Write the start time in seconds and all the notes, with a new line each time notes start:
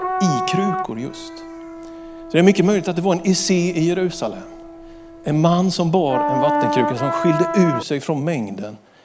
0.00 F#4
0.87 E4
6.08 D4
6.95 E4